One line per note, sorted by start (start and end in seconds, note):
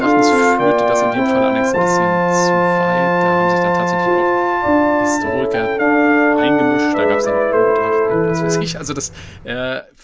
0.00 0.31 D4
0.00 1.15 F4
0.00 0.58 A4
0.00 0.58 F5
0.31 0.58 C4
0.58 1.15 A#3
0.58 1.16 D5
0.58 1.73 G5
1.15 1.73 C4
1.15 1.74 E4
1.15 4.61 C5
1.73 4.05 F3
1.73 5.21 F4
1.73 5.48 A5
4.06 4.63 F4
4.61 5.23 D4
4.61 5.19 D5
5.20 5.78 C#4
5.20 5.78 E4
5.20 6.92 A4
5.52 5.78 G5
5.78 6.94 D4
5.78 7.22 D4
5.78 6.36 F5
6.37 6.93 F#5
6.92 7.50 G#3
6.92 7.78 B4
6.92 7.22 E5
7.22 8.66 E4
7.22 7.52 D5
7.50 8.08 A3
7.50 8.09 C5
7.81 8.38 A4
8.09 8.68 E3
8.09 8.67 B4
8.38 8.67 G#4